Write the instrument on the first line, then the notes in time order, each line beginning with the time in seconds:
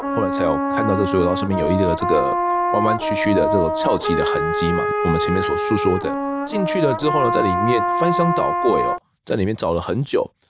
trombone
0.00 C#4
1.50 D#4
1.99 F4
2.99 D#4
4.03 G#4
6.02 C#4
6.50 D#4
7.01 F4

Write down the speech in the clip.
后来才有看到这个水果刀上面有一个这个。弯弯曲曲的这种撬起的痕迹嘛，我们前面所述说的，进去了之后呢，在里面翻箱倒柜哦，在里面找了很久，